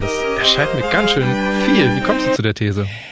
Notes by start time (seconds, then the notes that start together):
0.00 D#4 G4 A#4 D#5
0.22 C#4
0.39 C4 C5
0.58 A#3
0.80 G#3 G#4 F5
1.18 G3 D4 B4 G5
2.00 C4 D#4 C5